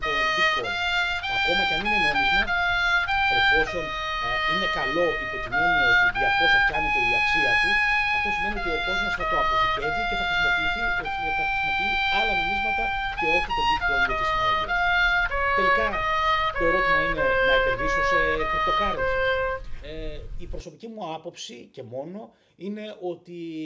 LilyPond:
\new Staff \with { instrumentName = "oboe" } { \time 4/4 \tempo 4 = 98 dis''4 f''4 g''4 gis''8 g''8 | f''4 g''4 dis''2~ | dis''4 f''4 g''4 gis''4~ | gis''2 f''4 dis''4 |
f''2 g''2~ | g''4. gis''8 ais''8 f''8 dis''4 | f''4 cis''4 dis''4 cis''4 | c''4 cis''4 dis''4 c''4 | }